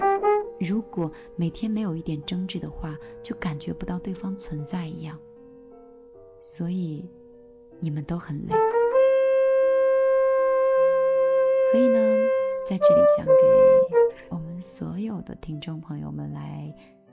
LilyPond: \new Staff \with { instrumentName = "horn" } { \time 4/4 \tempo 4 = 136 g'8 gis'8 ais'2.~ | ais'1~ | ais'1~ | ais'1~ |
ais'2.~ ais'16 a'8 ais'16~ | ais'16 c''2.~ c''8.~ | c''1~ | c''4 d''4 c''4. ais'8 | }